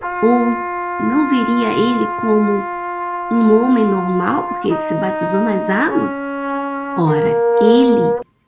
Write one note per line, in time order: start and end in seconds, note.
0.02 4.69 F4
4.69 5.87 D#4
5.88 7.04 C#4
7.04 8.22 A#3